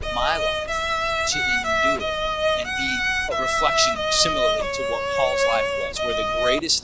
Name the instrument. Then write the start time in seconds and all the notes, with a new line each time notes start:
violin
0.02 D#5
0.67 E5
1.31 F#5
1.64 E5
2.00 D#5
2.64 F#5
3.30 E5
3.95 D#5
4.61 C#5
5.96 D#5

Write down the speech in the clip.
my life to endure and be a reflection similarly to what Paul's life was, where the greatest